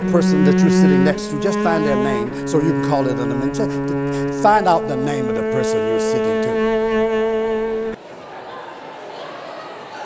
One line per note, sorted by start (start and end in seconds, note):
0.00 1.12 F#3
1.12 2.25 G#3
2.29 4.53 C#3
4.53 7.92 A3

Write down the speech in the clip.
person that you're sitting next to? Just find their name so you can call it in a minute. Just find out the name of the person you're sitting to.